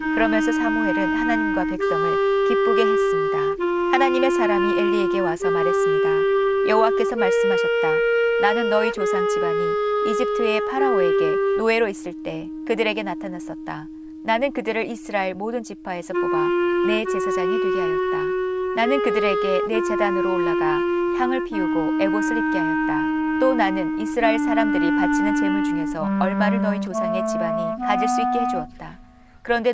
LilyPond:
\new Staff \with { instrumentName = "clarinet" } { \time 4/4 \tempo 4 = 67 dis'2 g'2 | f'2 g'2 | ais'2 gis'2 | g'4 dis'2.~ |
dis'2 f'4 fis'4~ | fis'4 gis'4 f'2 | dis'2. d'4~ | d'4 g4 a4 b4 | }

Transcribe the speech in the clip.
그러면서 사무엘은 하나님과 백성을 기쁘게 했습니다. 하나님의 사람이 엘리에게 와서 말했습니다. 여호와께서 말씀하셨다. 나는 너희 조상 집안이 이집트의 파라오에게 노예로 있을 때 그들에게 나타났었다. 나는 그들을 이스라엘 모든 지파에서 뽑아 내 제사장이 되게 하였다. 나는 그들에게 내 재단으로 올라가 향을 피우고 에봇을 입게 하였다. 또 나는 이스라엘 사람들이 바치는 제물 중에서 얼마를 너희 조상의 집안이 가질 수 있게 해주었다. 그런데